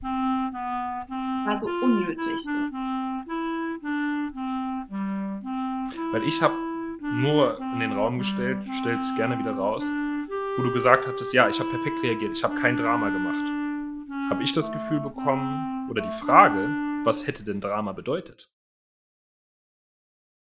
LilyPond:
\new Staff \with { instrumentName = "clarinet" } { \time 4/4 \tempo 4 = 111 c'4 b4 c'4 f'4 | e'8 d'8 c'4 e'4 d'4 | c'4 g4 c'4 e'4~ | e'4 d'4 c'4 g4 |
c'2 d'4 g'4~ | g'4 e'2 d'4~ | d'2 cis'4 a4 | c'4. a8 d'2 | }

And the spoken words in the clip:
war so unnötig. So. Weil ich habe nur in den Raum gestellt, stellt sich gerne wieder raus, wo du gesagt hattest, ja, ich habe perfekt reagiert, ich habe kein Drama gemacht habe ich das Gefühl bekommen oder die Frage, was hätte denn Drama bedeutet?